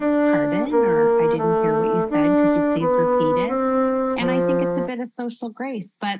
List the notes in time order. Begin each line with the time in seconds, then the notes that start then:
0.00 D4
0.71 A#3
1.37 A3
2.10 D4
2.79 B3
3.48 C4
4.19 F3